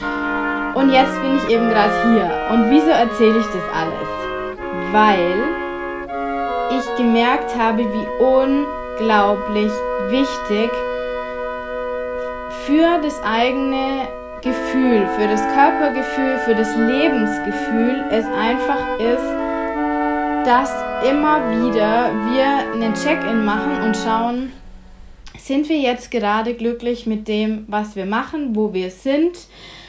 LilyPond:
<<
  \new Staff \with { instrumentName = "flute" } { \time 4/4 \tempo 4 = 79 ais'4 dis''4 f''4 fis''4 | dis''2 cis''2 | f''4 fis''4 dis''2~ | dis''1~ |
dis''2. e''8 fis''8 | g''4 fis''2. | g''4 e''4 fis''4 e''4~ | e''8 d''8 cis''2 a'4 | }
  \new Staff \with { instrumentName = "oboe" } { \time 4/4 f'4 ais'8 c''8 d''4 dis''8 cis''8~ | cis''4 c''4 gis'2 | cis''2 b'2~ | b'1~ |
b'2. a'4~ | a'1 | b'4. a'4. b'4 | a'8 gis'8 a'4 gis'4 fis'4 | }
  \new Staff \with { instrumentName = "clarinet" } { \time 4/4 d'4 dis'4 gis'4 ais'4 | gis'4. fis'8 f'2 | gis'4 fis'2.~ | fis'1~ |
fis'2. e'4~ | e'4 d'2.~ | d'4 e'4 d'4 b4 | e'2 cis'2 | }
  \new Staff \with { instrumentName = "bassoon" } { \time 4/4 gis4 fis4 f4 dis4 | gis4 gis,4 cis2 | cis'8 b8 ais4 b2~ | b1~ |
b2. c'4 | cis'4 d'4 d4 cis'4 | b4 cis'4 d'4 gis4 | e4 a4 f4 fis4 | }
>>